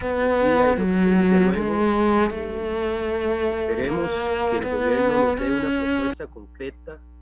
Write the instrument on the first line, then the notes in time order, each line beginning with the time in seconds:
cello
0.01 B3
0.77 F#3
1.54 G#3
2.30 A3
3.85 A#3
4.62 B3
5.37 C#4